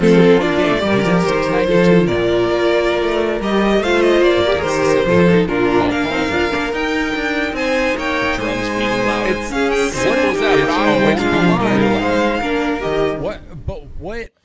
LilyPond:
<<
  \new Staff \with { instrumentName = "violin" } { \time 4/4 \tempo 4 = 145 a'4 d''2 c''4~ | c''4 d''2.~ | d''16 dis''4 f''8 dis''8 d''4 c''8.~ | c''4~ c''16 ais'4 f''4.~ f''16~ |
f''16 g''2 gis''4 g''8.~ | g''16 gis''2~ gis''8. f''8 g''8 | gis''4 g''2 f''4 | dis''8 f''2~ f''8 dis''4 | }
  \new Staff \with { instrumentName = "violin" } { \time 4/4 f'2 ais'2 | a'4 ais'2.~ | ais'4~ ais'16 c''4. ais'4~ ais'16~ | ais'16 a'4 f'4 ais'4.~ ais'16~ |
ais'2~ ais'16 c''4 cis''8.~ | cis''16 c''2~ c''8. gis'4 | c''4 g'4 c''4 f'4 | ais'4 c''4 ais'2 | }
  \new Staff \with { instrumentName = "viola" } { \time 4/4 c'4 d'4 g'2 | f'1~ | f'16 g'4 f'4. g'16 gis'16 g'8.~ | g'16 f'8 dis'8 d'4. dis'8 f'8 d'16~ |
d'16 dis'2.~ dis'8.~ | dis'2. cis'4 | dis'8 d'8 dis'2 d'4 | dis'2 d'4 g'4 | }
  \new Staff \with { instrumentName = "cello" } { \time 4/4 f4 ais8 a8 g8 f8 dis4 | f4 ais,4 ais4~ ais16 a8.~ | a16 g4 a4 ais4 dis8.~ | dis16 f4 ais,4 ais8 c'8 d'8 ais16~ |
ais16 dis'4 d'4 c'4 ais8.~ | ais16 gis2~ gis8. cis'4 | c'4 ais4 gis8 g8 gis8 f8 | g4 gis4 ais4 dis4 | }
>>